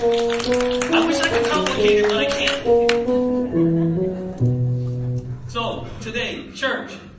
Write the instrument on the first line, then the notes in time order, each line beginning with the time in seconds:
tuba
0.00 A#3
0.45 B3
0.89 E4
1.08 C#4
1.31 A#3
1.53 F#3
1.77 G#3
2.17 C#4
2.65 A#3
3.05 B3
3.52 E3
3.95 F#3
4.39 B2